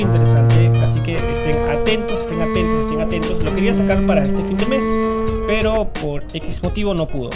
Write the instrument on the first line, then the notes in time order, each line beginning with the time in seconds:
double bass
0.00 A#2
1.18 A#3
2.30 A3
3.47 G3
4.60 A3